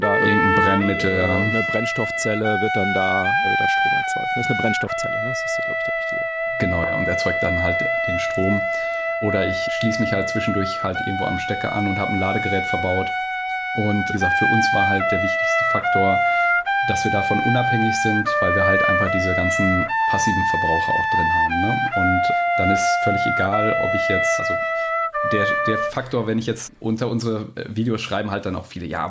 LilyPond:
\new Staff \with { instrumentName = "trumpet" } { \time 4/4 \tempo 4 = 74 a'4 e''2 fis''4 | g''4 fis''4 e''2~ | e''1~ | e''4. fis''2~ fis''8~ |
fis''4. g''4 e''4 f''8~ | f''8 g''2 d''4 e''8~ | e''8 a''2 g''8 f''4~ | f''4 e''2 d''4 | }